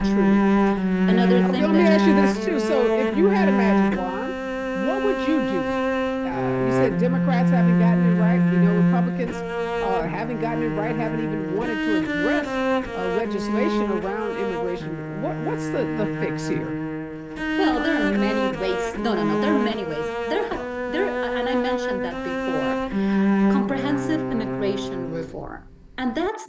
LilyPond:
\new Staff \with { instrumentName = "cello" } { \time 4/4 \tempo 4 = 76 g4 fis4 g4 a4 | g4 c'2. | c8. f2. ais16~ | ais8. dis2 dis'8 d'8 c'16~ |
c'16 ais8 gis4 ais4 dis4~ dis16~ | dis2 dis'8 d'8 c'8 ais8 | gis4 ais4 b2 | c'4 g4 c2 | }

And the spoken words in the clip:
truth. Another thing. Okay, let me ask you this too. So, if you had a magic wand, what would you do? Uh, you said Democrats haven't gotten it right. We know Republicans uh, haven't gotten it right, haven't even wanted to address uh, legislation around immigration. What what's the the fix here? Well, there are many ways. No, no, no. There are many ways. There have there, and I mentioned that before, comprehensive immigration reform. And that's